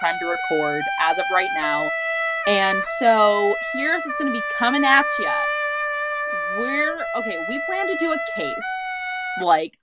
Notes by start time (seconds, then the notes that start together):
0.00 F#5
0.80 G5
1.62 E5
2.43 D5
2.85 E5
4.07 D5
6.98 E5
8.61 F#5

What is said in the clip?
time to record as of right now. And so here's what's going to be coming at you. We're okay, we plan to do a case like